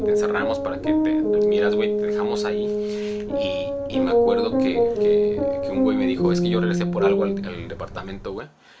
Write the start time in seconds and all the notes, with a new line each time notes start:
0.00 G#3
0.39 C#4
0.84 D#4
1.22 G#3
3.29 C#4
3.93 C4
4.09 A#3
4.51 C4
4.74 A#3
4.95 G#3
5.37 C#4
5.74 C4
6.18 F3
6.98 G3